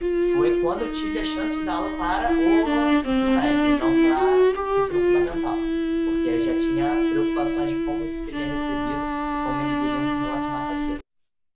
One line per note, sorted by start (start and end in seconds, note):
0.01 0.77 F4
0.77 2.28 D#4
2.28 2.65 E4
2.65 3.03 D4
3.04 3.42 C4
3.42 3.80 D4
3.81 4.16 E4
4.16 4.54 F#4
4.55 4.90 G4
4.90 5.28 F4
5.33 8.32 E4
8.32 10.98 D4